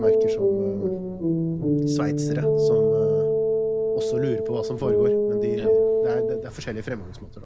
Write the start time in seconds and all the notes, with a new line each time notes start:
0.00 A3
0.39 G3
0.80 F#3
1.20 E3
1.61 D3
2.40 A3
4.81 G#3
5.62 A3